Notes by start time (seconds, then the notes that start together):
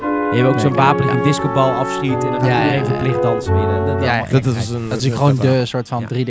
0.00 D4 F4 G#4 B4
0.38 F#4
0.69 F3 C#4 G#4 C#5
1.36 F#3 F#4 A4
2.07 B2 D4 G#4
2.41 C#3 F#4
2.60 D3
2.73 C#3 G#3 F4 G#4
3.09 B3
3.43 F#2 A3 C#4 F#4